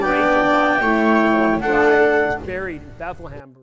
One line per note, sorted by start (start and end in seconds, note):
0.00 0.81 B3
0.00 0.82 D4
0.00 0.79 D5
0.00 1.59 G5
0.81 1.60 A3
0.81 1.60 E4
0.81 1.60 C#5
1.60 2.38 D4
1.60 2.39 D4
1.60 2.40 A4
1.60 2.39 F#5